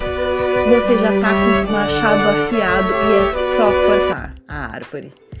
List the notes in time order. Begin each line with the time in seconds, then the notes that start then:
0.00 B3 F#4 B4 D5
0.83 G3 G4
1.22 C#5 E5
1.65 D3 A4 D5 F#5
2.50 A3 C#5 E5
2.92 G4
3.30 B3 F#4 B4 D5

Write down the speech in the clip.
você já tá com o machado afiado e é só cortar a árvore.